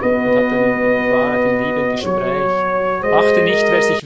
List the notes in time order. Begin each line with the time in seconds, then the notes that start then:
0.00 B3 F#4 B4 D#5
1.99 F#3 C#5
3.00 G#3 C5 D#5
3.49 A#4